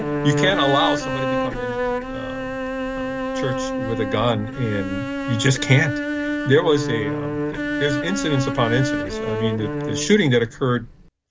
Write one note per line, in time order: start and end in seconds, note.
0.00 0.50 D3
0.52 1.00 D4
1.00 1.50 C4
1.54 2.02 B3
2.02 4.53 C4
4.53 5.53 C#4
5.56 6.53 D4
6.53 7.54 D3
7.55 8.05 D4
8.05 8.55 C#4
8.55 9.06 D4
9.08 9.58 A3
9.58 10.09 D3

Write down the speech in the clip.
you can't allow somebody to come in um, uh, church with a gun and you just can't. There was a um, there's incidents upon incidents. I mean, the, the shooting that occurred,